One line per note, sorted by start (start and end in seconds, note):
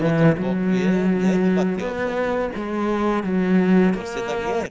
0.00 0.36 E3
0.37 1.79 F#3
1.79 2.50 B3
2.55 3.23 G#3
3.23 3.94 F#3
3.94 4.65 A#3